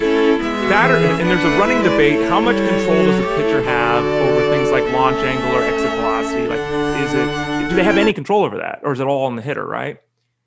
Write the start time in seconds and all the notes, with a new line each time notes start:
0.00 A3 C#4 E4 A4
0.38 G#3 B3 E5
0.59 F#4
0.79 E3 G#4
1.01 C#4
1.20 B3 D4 B4 F#5
1.42 A3
1.61 G#3 E4 E5
1.82 D5
2.01 A3 A4 C#5
2.44 G3
2.83 F#3 F#4
3.22 A3 G4
3.43 E4
3.63 D3 F#4 D5
4.86 A3 C#4 E5
6.48 D3 D4 F#5
7.70 C#4 E4
7.88 G5
8.00 A5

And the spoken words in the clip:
batter and there's a running debate how much control does a pitcher have over things like launch angle or exit velocity like is it do they have any control over that or is it all on the hitter right